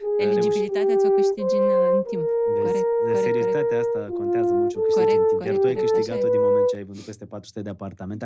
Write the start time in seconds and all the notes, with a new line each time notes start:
0.00 G#4
0.67 G4
1.38 C5
2.05 A#4
4.08 F4
4.74 A4
5.43 G4
5.74 A4
6.09 B4